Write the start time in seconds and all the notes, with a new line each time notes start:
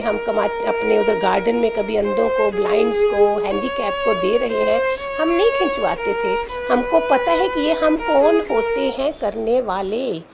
0.00 A#4
2.03 C5
2.51 G#4
3.50 C#5
4.48 C5
4.97 C#5
5.96 A#4
6.48 B4
7.98 A#4
8.21 G#4
8.48 A#4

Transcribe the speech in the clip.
हम कमा, अपने उधर गार्डन में कभी अंधों को, ब्लाइंड्स को, हैंडीकैप को दे रहे हैं, हम नहीं खिंचवाते थे। हमको पता है कि ये हम कौन होते हैं करने वाले?